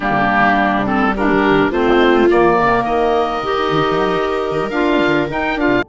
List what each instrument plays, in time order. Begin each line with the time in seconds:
0.00 bassoon G3, clarinet A#3, viola D4, oboe G4
0.85 clarinet C4, oboe A4
1.14 clarinet D4, viola G4, oboe A#4
1.70 bassoon A3, clarinet C4, viola F4, oboe C5
2.30 clarinet A#3, bassoon A#3, oboe D5
2.56 viola A#4
2.84 bassoon D#3, oboe D#5
3.43 clarinet G4
3.56 bassoon D#4
4.70 bassoon D4, clarinet F4, oboe F5
5.28 clarinet D#4, bassoon D#4, oboe G5
5.56 bassoon D4, clarinet F4, oboe F5